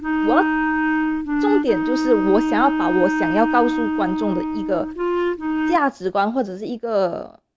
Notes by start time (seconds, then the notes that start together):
0.00 D#4
1.23 D4
1.64 D#4
4.95 F4
5.36 D#4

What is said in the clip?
我要重点就是我想要把我想要告诉观众的一个价值观或者是一个